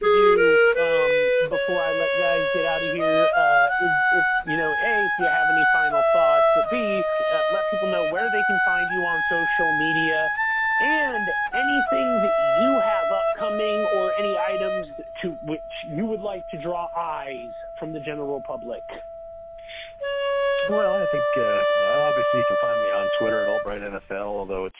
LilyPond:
\new Staff \with { instrumentName = "clarinet" } { \time 4/4 \tempo 4 = 81 gis'8 ais'8 b'4 cis''2 | dis''8 f''8 fis''4 gis''4 fis''4 | e''4 dis''2 fis''4 | gis''2 a''4 gis''8 fis''8 |
e''2 dis''2 | e''1~ | e''2. cis''4 | d''1 | }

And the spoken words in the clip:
to do um before I let guys get out of here uh is if you know, A, if you have any final thoughts, but B, uh, let people know where they can find you on social media and anything that you have upcoming or any items to which you would like to draw eyes from the general public. Well, I think uh, obviously you can find me on Twitter at Allbright NFL, although it's